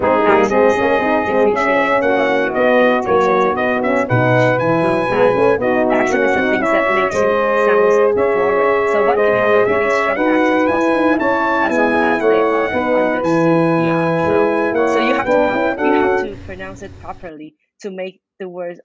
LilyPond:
<<
  \new Staff \with { instrumentName = "trumpet" } { \time 4/4 \tempo 4 = 118 gis'4 dis''2 e''4 | fis''4 dis''4 cis''4 dis''8 e''8 | fis''4 gis''2 dis''8 e''8 | fis''4 e''4 dis''2 |
e''2 dis''4 e''4 | fis''4 gis''4 a''4 gis''4 | fis''2 gis''2~ | gis''4 fis''4 g''4 fis''4 | }
  \new Staff \with { instrumentName = "saxophone" } { \time 4/4 dis'4 gis'2. | fis'1 | b'2. fis'4~ | fis'4 cis''4 c''2 |
cis''2 c''4 cis''4 | b'2 cis''4 gis'4 | cis''4 b'2.~ | b'4 cis''4 b'4 a'4 | }
  \new Staff \with { instrumentName = "horn" } { \time 4/4 c'8 ais8 c'8 cis'8 dis'8 c'8 cis'4~ | cis'4 b4 fis4 b8 cis'8 | dis'4 e'4 b8 cis'8 dis'4 | cis'8 dis'8 e'8 fis'8 gis'2~ |
gis'1 | fis'4 e'2.~ | e'4 dis'4 e'2~ | e'2 d'8 e'8 fis'4 | }
  \new Staff \with { instrumentName = "tuba" } { \time 4/4 gis8 g8 gis8 ais8 c'8 gis8 cis'4 | ais4 b4 ais4 b4 | b,4 e8 fis8 gis8 a8 b4 | ais8 c'8 cis'4 gis2 |
cis'2 gis4 cis'4 | dis'4 e'8 dis'8 cis'4 b4 | a4 b4 e2 | gis4 ais4 b8 cis'8 d'8 cis'8 | }
>>